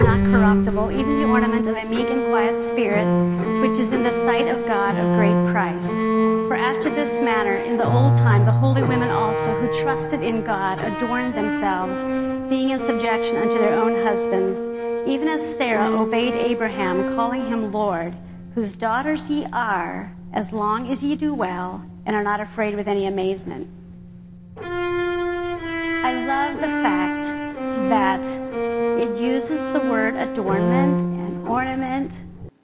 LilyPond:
\new Staff \with { instrumentName = "double bass" } { \time 4/4 \tempo 4 = 61 g4 a4 ais4 f8 a8 | ais4 f4 a4 ais4 | ais,4 dis2 dis'8 d'8 | c'4 ais2. |
a8 ais8 c'4 f2~ | f1~ | f4 f'4 e'4 d'4 | c'4 ais4 c'4 f4 | }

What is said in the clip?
not corruptible, even the ornament of a meek and quiet spirit, which is in the sight of God of great price. For after this manner, in the old time, the holy women also who trusted in God adorned themselves, being in subjection unto their own husbands, even as Sarah obeyed Abraham, calling him Lord, whose daughters ye are, as long as ye do well, and are not afraid with any amazement. I love the fact that it uses the word adornment and ornament